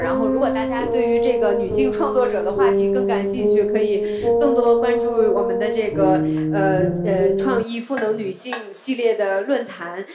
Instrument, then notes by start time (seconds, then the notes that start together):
tuba
0.00 C4
0.85 A#3
1.69 G#3
2.54 G3
3.36 G#3
4.23 A#3
5.92 D#3
6.77 F3
7.17 G3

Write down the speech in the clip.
然后，如果大家对于这个女性创作者的话题更感兴趣，可以更多关注我们的这个呃呃创意赋能女性系列的论坛。